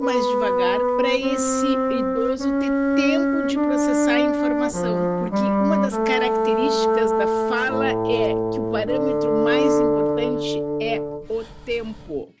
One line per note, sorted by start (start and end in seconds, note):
0.00 1.18 B3
1.20 2.37 C4
2.38 3.54 C#4
3.54 4.72 D4
4.73 5.30 F3
5.30 5.89 G3
5.90 7.67 A3
7.67 8.85 A2
8.86 11.21 D3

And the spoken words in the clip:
mais devagar para esse idoso ter tempo de processar a informação, porque uma das características da fala é que o parâmetro mais importante é o tempo.